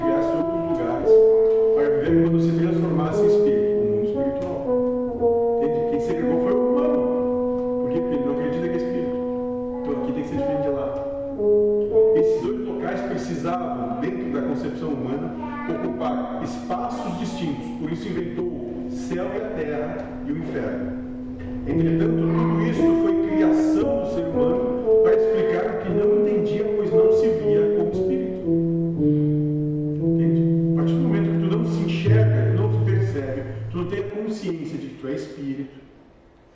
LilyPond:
\new Staff \with { instrumentName = "tuba" } { \time 4/4 \tempo 4 = 58 e'4 a4 e4 gis4 | cis'8 b8 ais4 b2~ | b2 cis'4 gis8 a8 | b1~ |
b1~ | b4 e4 e'8 dis'8 cis'8 b8 | a4 gis4 a8 gis8 fis8 e8 | d4 e2 a,4 | }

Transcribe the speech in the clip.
criasse outros lugares para viver quando se transformasse em espírito, o mundo espiritual. Entende? Quem segregou foi o humano. Por quê? Porque ele não acredita que é espírito. Então aqui tem que ser diferente de lá. Esses dois locais precisavam, dentro da concepção humana, ocupar espaços distintos. Por isso inventou o céu e a terra e o inferno. Entretanto, tudo isto foi criação do ser humano para explicar o que não entendia, pois não se via como espírito. Entende? A partir do momento que tu não se enxerga, tu não se percebe, tu não tem a consciência de que tu é espírito,